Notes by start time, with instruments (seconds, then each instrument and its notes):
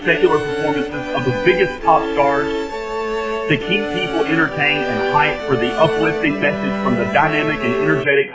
0.00 viola D4, cello D4, violin A4 F#5
0.47 cello C#4
0.87 cello B3, violin B4 G5
1.80 cello C#4, viola E4, violin A4 A5
2.69 cello A3, viola A4, violin C#5
3.60 cello D4, violin D5 F#5
4.04 cello C#4
4.49 cello B3, viola G4, violin G5
5.39 cello A3, viola A4, violin F#5
6.26 cello G3, viola B4, violin E5
7.17 cello A3, viola A4, violin C#5
7.59 viola G4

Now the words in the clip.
secular performances of the biggest pop stars to keep people entertained and hyped for the uplifting message from the dynamic and energetic